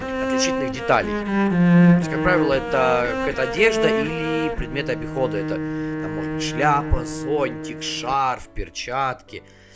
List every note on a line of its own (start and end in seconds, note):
0.00 0.74 C4
0.75 1.00 A#3
1.01 1.26 G#3
1.26 1.50 G3
1.50 2.01 F3
2.01 2.52 D#3
2.54 3.04 A#3
3.06 3.32 C4
3.32 3.57 A#3
3.57 4.06 A3
4.06 4.56 A#3
4.58 8.14 D#3